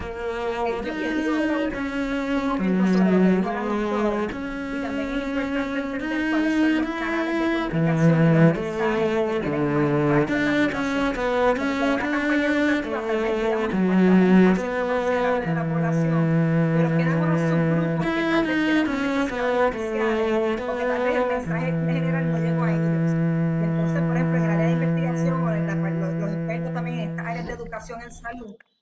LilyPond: \new Staff \with { instrumentName = "cello" } { \time 4/4 \tempo 4 = 70 ais4 dis'4 cis'4 fis4 | gis4 cis'2 dis'4 | e'4 e4 a4 d4 | d'8 cis'8 b8 cis'8 d'4 a4 |
fis4 b4 e2~ | e4 e'8 dis'8 cis'8 b8 a4 | b4 e2.~ | e1 | }